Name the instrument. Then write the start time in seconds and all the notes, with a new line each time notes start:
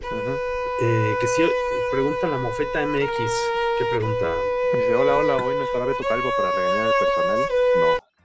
violin
0.02 B4
3.00 A#4
4.01 B4
6.02 C#5
7.50 B4